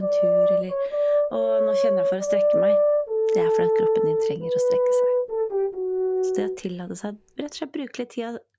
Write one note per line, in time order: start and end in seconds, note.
0.00 0.66 D5
0.68 0.90 C#5
0.90 1.30 D5
1.30 2.18 C#5
2.19 3.07 D5
3.07 4.39 A4
4.40 5.28 B4
5.28 5.50 A4
5.50 5.72 G4
5.72 6.61 F#4